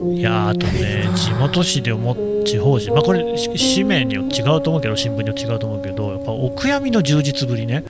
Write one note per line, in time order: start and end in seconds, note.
0.00 0.71 F3
0.72 2.15 F#3
2.15 2.86 G#3
2.87 3.58 A#3
3.59 4.27 C4
4.27 7.84 C#4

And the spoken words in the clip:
いやーあとね地元紙で思っ地方紙。まあこれし紙面によって違うと思うけど新聞によって違うと思うけどやっぱお悔やみの充実ぶりね。